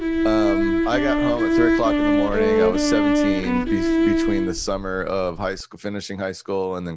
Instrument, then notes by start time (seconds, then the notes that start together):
viola
0.00 E4
0.91 D4
1.37 E4
1.83 D4
2.32 A3
2.73 D4
3.44 B3
3.66 E4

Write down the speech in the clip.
um, I got home at three o'clock in the morning. I was 17 be- between the summer of high school, finishing high school, and then